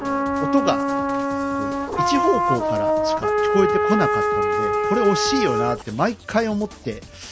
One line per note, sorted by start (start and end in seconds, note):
0.00 1.91 C#4
1.96 2.58 F4
2.58 3.21 D#4
3.21 5.76 G#4